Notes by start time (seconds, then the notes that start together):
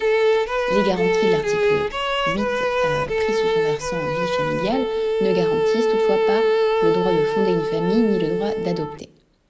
0.00 A4
0.46 B4
0.96 A4
1.43 G#4
1.91 C#5
2.36 B4
3.08 A4
3.79 B4
4.71 A4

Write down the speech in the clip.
Les garanties de l'article 8, euh, pris sous son versant vie familiale, ne garantissent toutefois pas le droit de fonder une famille ni le droit d'adopter.